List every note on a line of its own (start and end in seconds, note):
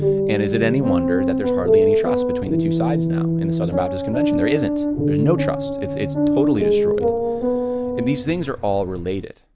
0.00 0.82 G3
0.83 1.43 C4
1.43 1.63 B3
1.66 2.03 A3
2.03 2.44 B3
2.46 3.70 E3
3.71 4.12 C#4
4.12 4.95 D4
4.97 5.35 D3
5.35 6.14 C#4
6.14 6.55 D4
6.58 6.99 G#3
7.01 7.40 A#3
7.40 8.23 B3